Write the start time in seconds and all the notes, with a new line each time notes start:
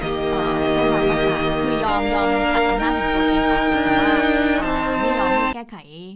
0.00 D#3 A#3 G4 D#5
1.85 A#3 D4 A#4 F5
2.77 D#4 G5
3.74 D4
4.62 C4 C5 A5